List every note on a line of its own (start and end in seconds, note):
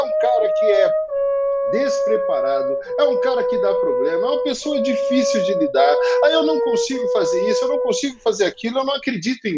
0.00 1.09 D#5
1.09 2.82 C#5
2.85 4.58 B4
4.62 5.74 C#5
5.74 6.31 B4
6.31 6.89 A#4
6.91 8.06 B4